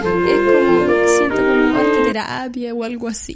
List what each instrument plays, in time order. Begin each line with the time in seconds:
0.00 tuba F3, viola F4, horn A4, trumpet C5
0.23 tuba G3, horn A#4
0.44 tuba A3, horn C5
0.65 tuba F3, horn A4
0.78 tuba D4
0.87 tuba A#3, horn A#4, trumpet D5
1.29 viola D#4, tuba D#4, horn G4, trumpet A#4
1.73 tuba D4, horn A4, trumpet C5
1.94 tuba C4